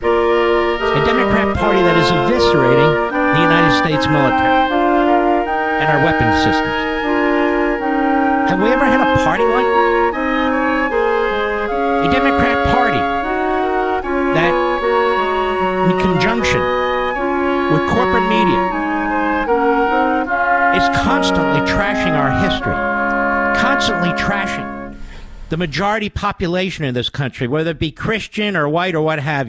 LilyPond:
<<
  \new Staff \with { instrumentName = "flute" } { \time 4/4 \tempo 4 = 77 d''4 dis''4 f''4 d''4 | g''4 gis''8 g''8 f''4 g''4~ | g''8 gis''4. g''4 gis''4 | ais''4 gis''2 f''4~ |
f''4 fis''4 gis''4 ais''4~ | ais''4 gis''2 ais''4 | gis''4 fis''4 f''4 dis''4~ | dis''4 cis''2. | }
  \new Staff \with { instrumentName = "oboe" } { \time 4/4 ais'2 c''4 ais'4 | d''4 c''4. ais'4.~ | ais'2. c''4 | cis''4 dis''8 cis''8 c''4 cis''4~ |
cis''4. ais'8 cis''2~ | cis''8 dis''16 f''16 dis''4 cis''2~ | cis''8 c''8 ais'4 f'4 ais'4 | gis'8 fis'8 f'2. | }
  \new Staff \with { instrumentName = "clarinet" } { \time 4/4 f'4 g'4 f'2 | d'4 dis'4 f'4 dis'4~ | dis'4 f'4 dis'2 | fis'8 f'8 dis'4 gis'2~ |
gis'4 fis'4 f'4 fis'4~ | fis'2 f'4 fis'8 f'8 | dis'4 cis'8 dis'8 cis'2 | c'4 gis2. | }
  \new Staff \with { instrumentName = "bassoon" } { \time 4/4 ais4 a8 g8 a4 ais4 | b4 c'4 d'4 dis'4~ | dis'4 d'4 cis'4 c'4 | ais4 c'4 ais8 gis8 cis'4~ |
cis'4 dis'4 cis'8 b8 ais8 gis8 | fis4 b4 cis'4 fis4 | gis4 ais8 c'8 cis'4 fis4 | gis4 cis2. | }
>>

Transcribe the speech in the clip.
A Democrat Party that is eviscerating the United States military and our weapons systems. Have we ever had a party like this? A Democrat Party that, in conjunction with corporate media, is constantly trashing our history, constantly trashing the majority population in this country, whether it be Christian or white or what have